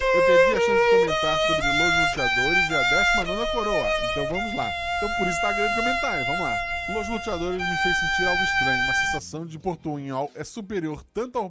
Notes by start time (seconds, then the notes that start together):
0.00 C5
0.54 A#4
1.07 D#5
1.60 F5
2.17 G5
2.69 F5
3.25 D#5
4.34 F5
7.58 G5